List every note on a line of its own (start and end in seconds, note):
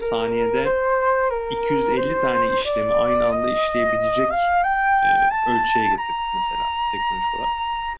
0.00 0.64 A#4
0.64 1.30 C5
1.30 1.96 A#4
1.96 2.63 C5
2.64 3.30 D5
3.30 4.30 D#5
4.30 4.63 F5
4.63 5.29 G5
5.29 5.96 A5
5.97 7.97 A#5